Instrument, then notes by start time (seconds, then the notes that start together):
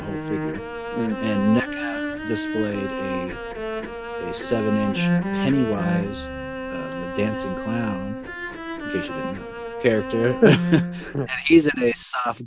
cello
0.00 D#3
0.56 A#3
1.10 C4
1.64 D4
2.17 D#4
2.72 C4
3.32 A#3
3.55 A3
3.85 A#3
4.41 C4
4.95 F3
5.22 G3
5.51 A3
5.77 F3
6.03 C4
8.26 F4
8.55 E4
8.80 D4
9.07 C4
9.37 A#3
9.92 C4
10.45 F3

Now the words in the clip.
whole figure. Mm. And NECA displayed a a seven inch Pennywise, uh, the dancing clown, in case you didn't know, character, and he's in a soft